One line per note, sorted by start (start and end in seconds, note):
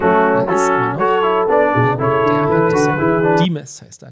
0.00 1.48 F#3
0.00 0.47 A3
0.00 0.47 C#4
0.00 0.46 F#4
0.47 0.99 C#4
0.47 0.97 F#4
0.47 0.97 A4
0.98 1.22 F#4
0.98 1.73 A4
0.98 1.48 C#5
1.22 1.47 E4
1.48 1.73 B3
1.48 1.98 D4
1.48 2.00 D5
1.73 1.99 B2
1.73 1.96 G#4
1.96 2.23 C#3
1.96 2.72 E4
1.96 2.96 A4
1.96 2.49 C#5
2.23 2.47 D3
2.48 2.72 E3
2.48 3.45 B4
2.72 2.97 D3
2.72 2.97 F#4
2.96 3.45 E3
2.96 3.23 E4
2.96 3.45 G#4
3.23 3.45 D4